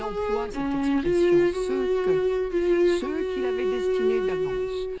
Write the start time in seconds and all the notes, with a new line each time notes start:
0.00 G#4
0.54 C#4
1.03 F4
1.53 F#4
2.51 F4
3.01 F#4